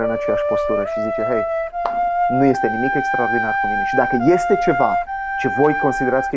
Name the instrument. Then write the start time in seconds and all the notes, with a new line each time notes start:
flute
0.00 D5
0.84 E5
1.71 F5
2.53 G5
4.19 F5
5.06 G5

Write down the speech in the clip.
în aceeași postură și zice, hei, nu este nimic extraordinar cu mine. Și dacă este ceva ce voi considerați că